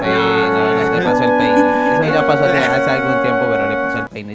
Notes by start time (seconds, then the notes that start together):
0.00 F#3 C#4 A4 F#5
1.03 B3 D4 B4 G#5
2.02 A#3 C#4 F#5
2.08 C#5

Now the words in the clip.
Sí, no, no, le pasó el peine. Eso ya pasó hace, hace algún tiempo, pero le pasó el peine.